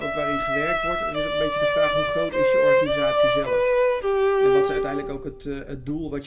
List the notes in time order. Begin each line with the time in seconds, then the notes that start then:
0.00 E5
1.14 D5
2.32 C5
2.86 D5
3.45 B4
4.01 G4